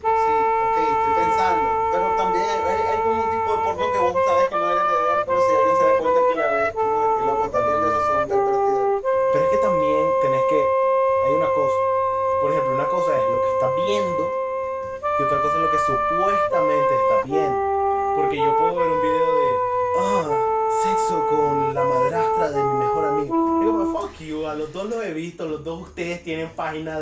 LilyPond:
\new Staff \with { instrumentName = "saxophone" } { \time 4/4 \tempo 4 = 80 a'1~ | a'4 b'8 c''8 d''4 c''4 | b'8 e''8 a'4 d''4 g'4 | c''1~ |
c''1 | d''2 c''4 g'4~ | g'8 a'8 b'2 a'4~ | a'4 b'8 a'8 gis'4 e'4 | }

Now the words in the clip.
Sí, ok, estoy pensando. Pero también hay, hay como un tipo de porno que vos sabes que no debes de ver, pero si alguien se da cuenta que la ves, como de que loco, también de eso es un pervertido. Pero es que también tenés que. Hay una cosa. Por ejemplo, una cosa es lo que estás viendo y otra cosa es lo que supuestamente estás viendo. Porque yo puedo ver un video de. Ah, sexo con la madrastra de mi mejor amigo. Es como, fuck you, a los dos los he visto, los dos ustedes tienen página